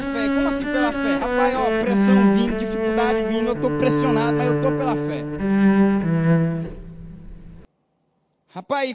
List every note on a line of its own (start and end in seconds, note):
0.00 0.62 C#4
0.62 0.92 D4
0.92 1.21 C#4
1.21 1.52 B3
1.56 1.85 A3
1.85 2.47 G3
2.50 3.54 A3
3.54 5.39 D3
5.39 6.01 G3
6.02 6.64 E3